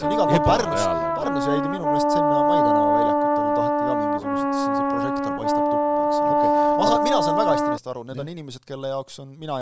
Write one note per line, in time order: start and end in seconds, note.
0.00 0.60 D4
0.61 1.21 E4
1.22 1.82 C#4
1.82 4.22 D4
4.22 5.41 C#4
5.41 7.78 D4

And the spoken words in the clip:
see on igal pool Pärnus, Pärnus jäid ju minu meelest sinna Mai tänava väljakutel taheti ka mingisuguseid, siis on see prožektor paistab tuppa, eks ole okay.. ma saan, mina saan väga hästi neist aru, need on inimesed, kelle jaoks on mina